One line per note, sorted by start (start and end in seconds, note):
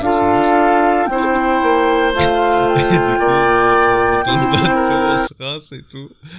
0.00 1.05 D4
0.00 1.09 F4
0.00 1.09 A4
0.00 1.06 F5
1.06 1.61 C4
1.06 2.13 E4
1.06 3.19 C5
1.06 2.11 G5
1.62 2.13 A#3
2.13 3.18 A3
2.13 4.24 F4
2.13 2.68 F5
2.68 5.27 G5
3.19 4.24 A#3
3.19 4.24 D5
4.25 5.27 C4
4.25 5.27 E4
4.25 4.75 C5
4.75 5.27 A#4